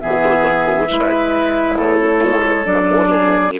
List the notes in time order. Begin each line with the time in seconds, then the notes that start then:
0.00 E3 B3 G#4 E5
0.88 G#3 E4 B4
1.76 A3 A4 C#5
2.23 G#3
2.64 F#3 D4 D5
3.09 G#4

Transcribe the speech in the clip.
образом повышать сборы таможенные ни